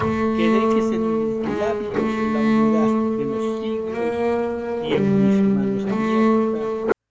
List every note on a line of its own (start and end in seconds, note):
0.00 1.45 A3
1.47 1.96 G#3
1.97 3.93 A3
3.93 4.91 A#3
4.94 5.91 G3
5.91 6.89 A3